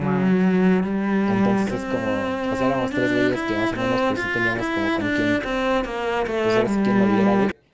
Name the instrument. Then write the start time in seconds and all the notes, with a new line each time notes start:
cello
0.00 F#3
0.83 G3
1.69 C4
2.91 D4
3.33 E4
3.76 C4
4.16 F4
4.59 E4
5.00 D4
5.43 C4
5.84 A#3
6.26 A3
6.66 G3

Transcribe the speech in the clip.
mames. Entonces es como, o sea, éramos tres güeyes que más o menos pues sí teníamos como con quién, pues ahora sí quién lo viera, güey.